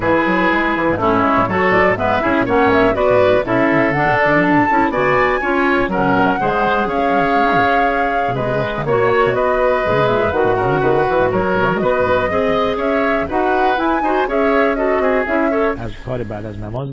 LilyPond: <<
  \new Staff \with { instrumentName = "flute" } { \time 4/4 \tempo 4 = 122 b'2 cis''4. d''8 | e''4 fis''8 e''8 d''4 e''4 | fis''8 d''8 a''4 gis''2 | fis''2 f''2~ |
f''4 dis''4 cis''4 dis''4~ | dis''8 e''8 fis''2 cis''4 | dis''2 e''4 fis''4 | gis''4 e''4 dis''4 e''4 | }
  \new Staff \with { instrumentName = "oboe" } { \time 4/4 gis'2 e'4 a'4 | b'8 gis'8 cis''4 b'4 a'4~ | a'2 d''4 cis''4 | ais'4 c''4 cis''2~ |
cis''4 b'4 cis''4 b'4~ | b'4. ais'8 b'4 ais'4 | b'4 dis''4 cis''4 b'4~ | b'8 c''8 cis''4 a'8 gis'4 cis''8 | }
  \new Staff \with { instrumentName = "clarinet" } { \time 4/4 e'2 cis'4 fis'4 | b8 e'8 cis'4 fis'4 e'4 | d'4. e'8 fis'4 f'4 | cis'4 gis'2.~ |
gis'2 fis'2 | gis'4 fis'2.~ | fis'4 gis'2 fis'4 | e'8 fis'8 gis'4 fis'4 e'8 a'8 | }
  \new Staff \with { instrumentName = "bassoon" } { \time 4/4 e8 fis8 gis8 e8 a8 gis8 fis4 | gis8 cis'8 ais4 b4 cis'4 | d'4. cis'8 b4 cis'4 | fis4 gis4 cis'2~ |
cis'4 gis4 ais4 b4 | gis4 dis8 cis8 dis8 e8 fis4 | b4 c'4 cis'4 dis'4 | e'8 dis'8 cis'4. c'8 cis'4 | }
>>